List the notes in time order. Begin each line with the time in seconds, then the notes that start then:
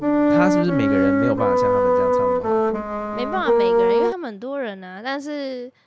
0.00 D4
0.66 C#4
1.36 B3
2.42 A3
2.72 G#3
3.45 A#3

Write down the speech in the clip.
他是不是每个人没有办法像他们这样唱那么好？没办法，每个人，因为他们很多人啊，但是